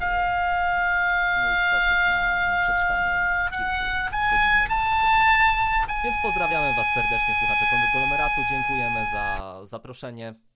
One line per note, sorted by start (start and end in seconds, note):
0.00 3.51 F5
3.51 4.10 F#5
4.12 4.68 G#5
4.68 5.86 A5
5.88 9.40 G#5